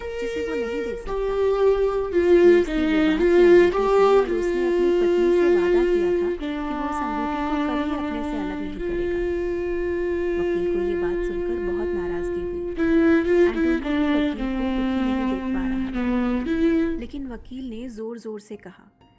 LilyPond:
\new Staff \with { instrumentName = "viola" } { \time 4/4 \tempo 4 = 113 ais'2 g'2 | f'4 dis'4 f'4 g'4 | f'1 | d'1~ |
d'8 f'2.~ f'8~ | f'1 | e'4 f'8 e'8 d'4 c'4~ | c'2 b4 e'4 | }